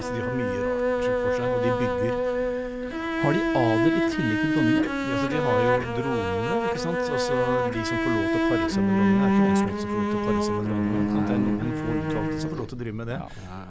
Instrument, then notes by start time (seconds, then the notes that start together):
cello
0.00 B3
2.90 E4
4.10 D#4
4.86 C#4
5.31 B3
5.83 A#3
6.76 B3
7.73 E4
8.71 G3
9.68 G#3
10.64 G#2
11.59 D#3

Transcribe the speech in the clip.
Altså de har mye rart for seg, og de bygger. Har de adel i tillegg til dronningen? Ja, så De har jo dronene, ikke sant. Altså De som får lov til å pare seg med dronninga. Det er ikke hvem som helst som får lov til å pare seg med dronninga. Det er noen få utvalgte som får lov til å drive med det.